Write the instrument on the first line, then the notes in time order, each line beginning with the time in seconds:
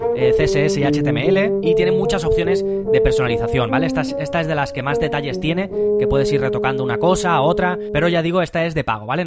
tuba
0.00 A#3
0.19 A3
0.38 G3
0.80 D3
1.23 G3
1.62 A3
2.02 A#3
2.22 A3
2.44 G3
2.85 A3
3.28 A#3
3.68 C4
4.07 C#4
4.89 A#3
5.29 F#3
5.71 G#3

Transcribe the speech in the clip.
eh, CSS y HTML y tiene muchas opciones de personalización, ¿vale? Esta es, de las que más detalles tiene, que puedes ir retocando una cosa a otra, pero ya digo, esta es de pago, ¿vale?